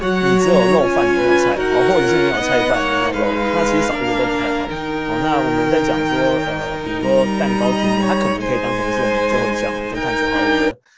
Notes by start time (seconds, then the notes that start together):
0.00 F#3 F#4 C#5 F#5
0.40 A#5
0.79 C#4 F4 G#5
1.16 B4
1.55 D#4 F#4 A#4 F#5
1.94 C#4 F4
2.35 B3 D#4 D#5
2.73 A#3 C#5
3.12 G#3 B4 F5
3.89 A#3 D4 A#4
4.69 D#3 D#4 G5
6.86 D#4
7.01 G3 A#5
7.60 D#5
8.01 C#5
8.36 G#3 C5 G#5
9.93 D#4 A#4 G5
10.32 D4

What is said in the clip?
你只有肉饭，你没有菜，哦，或者是你有菜饭，你没有肉，那其实少一个都不太好，哦。那我们在讲说，呃，比如说蛋糕、甜点，它可能可以当成是我们最后一项啊，就碳水化合物的